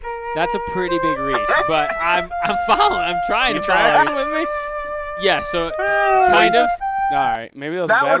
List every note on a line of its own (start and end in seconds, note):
0.02 0.87 A#4
0.87 1.15 C5
1.15 1.70 D5
1.70 2.26 E5
2.29 3.39 F5
3.39 5.66 D5
5.67 6.19 D#5
6.19 6.76 F5
6.80 7.35 G5